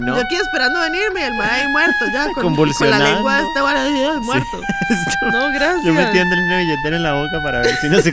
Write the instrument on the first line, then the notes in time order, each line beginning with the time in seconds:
oboe
0.00 F#5
1.14 G#5
2.27 A#5
4.61 G5
5.74 A5
6.90 F#5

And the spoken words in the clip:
no? Yo aquí esperando venirme y el mae ahí muerto ya. Con, con la lengua de este bueno, muerto. Esto- No, gracias. Yo metiéndole una billetera en la boca para ver si no se